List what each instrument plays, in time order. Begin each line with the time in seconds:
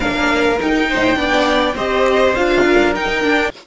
0.00 cello A#3, viola D4, violin A#4 F5
0.58 viola D#4, cello D#4, violin G5
0.88 violin C5
1.14 cello B3, viola D4, violin D5
1.74 cello C4, viola G4, violin C5 D#5
2.35 cello D4, viola F4, violin F5
2.65 violin A#4
2.95 viola D#4, cello D#4, violin G5
3.23 viola D4, cello D4